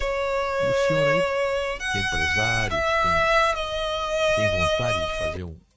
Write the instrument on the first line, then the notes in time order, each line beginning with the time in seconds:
violin
0.00 C#5
1.79 F#5
2.70 E5
3.55 D#5